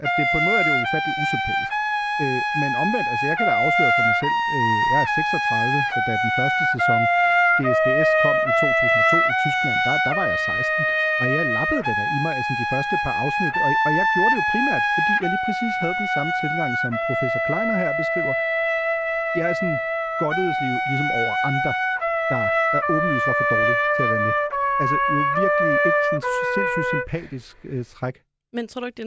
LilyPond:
\new Staff \with { instrumentName = "trumpet" } { \time 4/4 \tempo 4 = 71 f''4 g''4 gis''2 | f''4 ais''4 gis''4 fis''4 | f''4 dis''4 e''4 fis''4 | dis''2 gis''2 |
a''4 gis''4 fis''2 | e''1 | fis''2 e''4 d''4~ | d''4 cis''4 d''4 b'4 | }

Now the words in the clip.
at det på en måde er det jo ufattelig usympatisk. Øh, men omvendt, altså jeg kan da afsløre for mig selv, øh, jeg er 36, så da den første sæson DSDS kom i 2002 i Tyskland, der, der var jeg 16, og jeg lappede det der i mig, altså de første par afsnit, og, og jeg gjorde det jo primært, fordi jeg lige præcis havde den samme tilgang, som professor Kleiner her beskriver. Jeg er sådan godtedes liv, ligesom over andre, der, der åbenlyst var for dårlige til at være med. Altså jo virkelig ikke sådan sindssygt sympatisk øh, træk men tror du ikke, det er